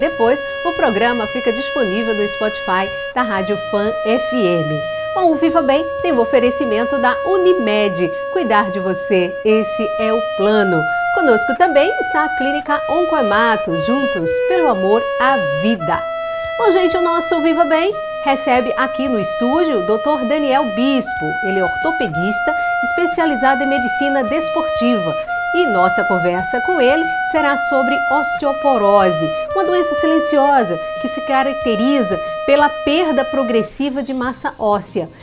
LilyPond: \new Staff \with { instrumentName = "clarinet" } { \time 4/4 \tempo 4 = 57 cis''2. dis''4~ | dis''4 cis''2.~ | cis''4 dis''4 f''4 fis''4 | dis''4 cis''8 b'8 cis''4 e''4~ |
e''4 dis''2. | fis''4 f''4 fis''4 dis''4 | f''4 fis''4 f''4 dis''4 | d''4 dis''2. | }